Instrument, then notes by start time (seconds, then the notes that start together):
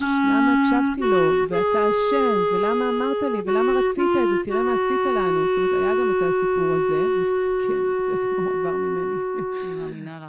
clarinet
0.00 C#4
0.98 F#4
1.50 G#4
3.44 F#4
3.95 F4
4.47 F#4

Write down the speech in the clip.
למה הקשבתי לו, ואתה אשם, ולמה אמרת לי, ולמה רצית את זה, תראה מה עשית לנו. זאת אומרת, היה גם את הסיפור הזה, מסכן, את יודעת מה הוא עבר ממני. אני מאמינה